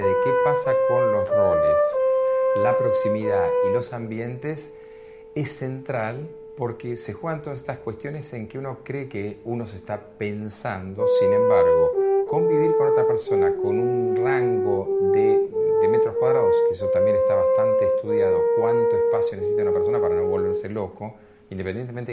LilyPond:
\new Staff \with { instrumentName = "horn" } { \time 4/4 \tempo 4 = 93 b'4 c''4 d''4 c''4~ | c''4 b'4 a'2~ | a'1~ | a'1~ |
a'4 b'4. g'8 a'4~ | a'8 g'8 fis'2 g'4 | a'4 ais'4 c''2 | ais'2 gis'2 | }